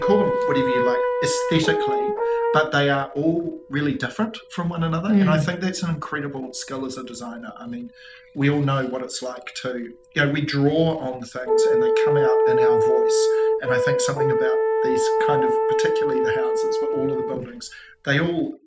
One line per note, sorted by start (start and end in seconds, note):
0.00 1.63 B4
1.63 2.17 G#4
2.17 2.70 A#4
2.70 11.43 B4
11.46 13.63 A4
13.63 14.16 B4
14.16 17.44 A4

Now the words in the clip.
call them whatever you like aesthetically, but they are all really different from one another. And I mm. think that's an incredible skill as a designer. I mean, we all know what it's like to, you know, we draw on things and they come out in our voice. And I think something about these kind of, particularly the houses, but all of the buildings, they all